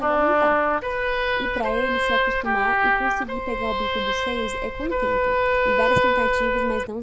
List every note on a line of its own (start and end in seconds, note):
0.00 0.81 D4
0.82 1.63 B4
1.63 2.44 C5
2.44 3.25 G4
3.28 4.90 C5
4.90 6.87 B4